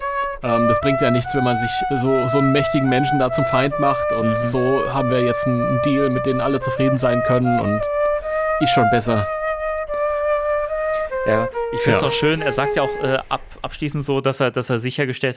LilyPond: \new Staff \with { instrumentName = "flute" } { \time 4/4 \tempo 4 = 146 cis''4 d''4 e''4 fis''4~ | fis''4 e''2 fis''4 | e''4 d''2 cis''4 | d''1 |
c''8 d''8 dis''4 f''8 dis''8 d''4 | dis''4 f''4 dis''2 | d''2 dis''4 c''4 | ais'2 gis'2 | }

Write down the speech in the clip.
Ähm, das bringt ja nichts, wenn man sich so, so einen mächtigen Menschen da zum Feind macht und Mhm. so haben wir jetzt einen Deal, mit dem alle zufrieden sein können und ich schon besser. Ja, ich finde es Ja. auch schön, er sagt ja auch äh, ab, abschließend so, dass er, dass er sichergestellt